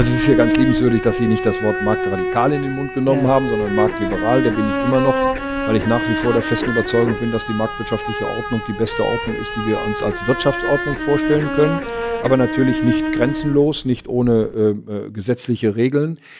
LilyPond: \new Staff \with { instrumentName = "cello" } { \time 4/4 \tempo 4 = 142 dis'2 fis'2~ | fis'2.~ fis'8. gis'16~ | gis'8. fis'8 e'8 dis'4 cis'4 c'16~ | c'8. cis'4 dis'4 cis'8 dis'8 f'16~ |
f'16 fis'8 gis'2.~ gis'16~ | gis'4 ais'4 gis'2 | f'2 dis'4 cis'4 | ais4 dis'2. | }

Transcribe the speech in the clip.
Also es ist ja ganz liebenswürdig, dass Sie nicht das Wort marktradikal in den Mund genommen ja. haben, sondern marktliberal. Der bin ich immer noch, weil ich nach wie vor der festen Überzeugung bin, dass die marktwirtschaftliche Ordnung die beste Ordnung ist, die wir uns als Wirtschaftsordnung vorstellen können. Aber natürlich nicht grenzenlos, nicht ohne äh, äh gesetzliche Regeln.